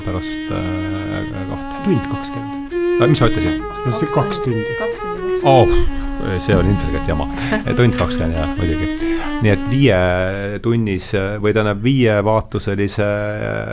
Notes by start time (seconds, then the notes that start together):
0.00 D#4
1.32 C#4
2.71 F4
3.15 D#4
3.59 G#4
4.51 A#4
4.97 G#4
5.18 F#4
5.40 F4
5.85 C#4
7.65 B3
8.34 C#4
8.56 D#4
8.99 E4
9.23 D4
9.45 C#4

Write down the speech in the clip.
pärast äh, kahte. tund kakskümmend. Mis ma ütlesin? kaks, kaks tundi. kaks tundi kakskümmend oh,. see on ilmselgelt jama tund kakskümmend, jah, muidugi. nii et viietunnis või tähendab, viievaatuselise